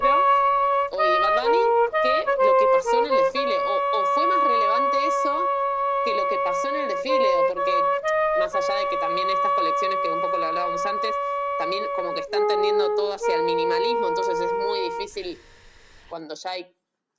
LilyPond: \new Staff \with { instrumentName = "saxophone" } { \time 4/4 \tempo 4 = 127 cis''2 dis''4 ais'4 | dis''8. cis''16 c''4 ais'8 c''8 cis''4~ | cis''1~ | cis''2. c''4 |
cis''4 dis''4 cis''2~ | cis''1~ | cis''2 gis'2 | ais'1 | }